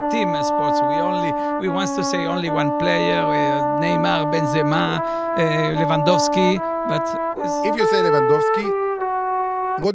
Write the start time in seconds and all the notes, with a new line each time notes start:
0.00 D4
1.64 C#4
2.44 D4
4.94 E4
5.73 D4
6.55 E4
7.38 D4
7.79 A4
8.62 G4
9.00 F#4